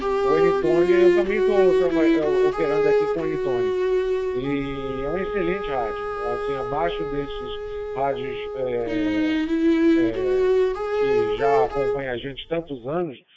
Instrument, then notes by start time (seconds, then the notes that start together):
viola
0.00 G4
0.62 F4
1.26 F#4
1.90 E4
2.22 F#4
2.52 G#4
3.19 F#4
4.43 G#4
8.86 D#4
9.47 E4
10.15 F#4
10.74 G#4
11.37 A4
11.70 G#4